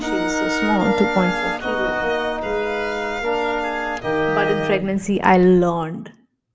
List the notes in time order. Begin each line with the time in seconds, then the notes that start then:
0.00 D#4 A#4 F#5
0.79 A#3 D4 F5
1.23 G#4
1.59 B3 D#4 F#4 D#5
2.01 A#3
2.42 G#3 B4 F5
3.21 A#3 D4 A#4
3.62 G#4
4.00 D#3 A#3 G4 D#5